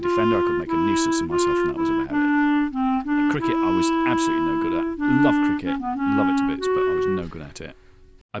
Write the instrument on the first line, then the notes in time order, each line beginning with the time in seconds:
clarinet
0.00 F4
0.66 E4
1.28 F4
1.73 E4
2.09 D4
2.70 C4
3.04 D4
3.38 E4
4.96 D4
5.61 C#4
5.78 B3
5.94 C#4
6.57 F#4